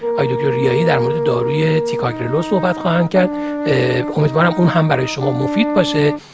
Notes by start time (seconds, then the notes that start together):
0.00 A#3
2.06 D#4
3.12 D4
4.19 D#4
5.18 D4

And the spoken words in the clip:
آقای دکتر ریاهی در مورد داروی ticagrelor صحبت خواهند کرد. امیدوارم اون هم برای شما مفید باشه.